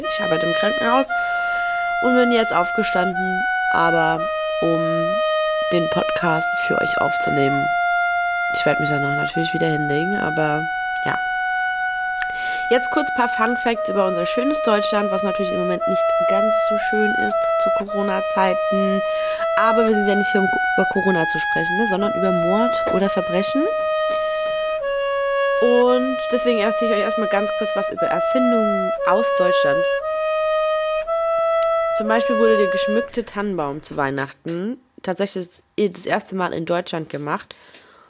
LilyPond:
\new Staff \with { instrumentName = "clarinet" } { \time 4/4 \tempo 4 = 58 dis''4 f''2 fis''4 | dis''2 f''2~ | f''4 fis''2.~ | fis''4~ fis''16 dis''2 e''8.~ |
e''16 fis''8 e''8 dis''4. e''8 fis''8.~ | fis''16 gis''4 e''4 dis''4.~ dis''16 | cis''4 dis''2 e''4 | cis''4 dis''4 e''4 cis''4 | }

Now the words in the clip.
Ich arbeite im Krankenhaus und bin jetzt aufgestanden, aber um den Podcast für euch aufzunehmen. Ich werde mich danach natürlich wieder hinlegen, aber ja, Jetzt kurz ein paar Fun Facts über unser schönes Deutschland, was natürlich im Moment nicht ganz so schön ist zu Corona-Zeiten. Aber wir sind ja nicht hier, um über Corona zu sprechen, ne, sondern über Mord oder Verbrechen. Und deswegen erzähle ich euch erstmal ganz kurz was über Erfindungen aus Deutschland. Zum Beispiel wurde der geschmückte Tannenbaum zu Weihnachten tatsächlich das erste Mal in Deutschland gemacht